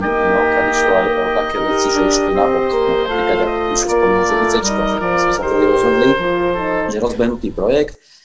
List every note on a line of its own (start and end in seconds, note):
0.00 1.55 D#3
0.00 1.56 A#3
0.00 1.53 G4
0.00 3.09 D#5
1.53 1.93 D#4
1.53 3.09 G4
1.53 2.30 A#4
1.93 2.31 D4
2.33 2.71 C4
2.33 3.87 C5
2.71 3.06 A#3
3.06 3.83 A3
3.06 4.63 F4
3.06 3.46 F5
3.46 3.84 D#5
3.87 4.26 A#3
3.87 6.53 A#4
3.87 4.64 D5
4.26 4.61 A3
4.61 5.00 G3
4.61 5.00 D#4
4.61 5.00 D#5
5.00 5.38 F3
5.00 5.38 F4
5.00 5.39 D5
5.38 6.15 D#3
5.38 6.19 G4
5.38 6.95 C5
6.18 6.95 F3
6.18 6.56 F4
6.53 6.94 D#4
6.53 6.92 A4